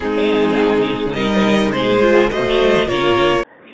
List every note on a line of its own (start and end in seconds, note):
0.00 1.15 G#3
0.00 1.15 C4
0.00 1.15 D#4
0.00 1.13 G#4
1.13 1.72 G3
1.13 2.01 D#4
1.13 1.73 A#4
1.13 1.71 D#5
1.72 2.29 G#3
1.72 2.30 G#4
1.72 2.29 C5
2.01 2.30 F4
2.30 2.87 A3
2.30 2.86 F#4
2.30 2.87 C5
2.30 2.88 D#5
2.86 3.44 A#3
2.86 3.44 F4
2.86 3.44 A#4
2.86 3.44 C#5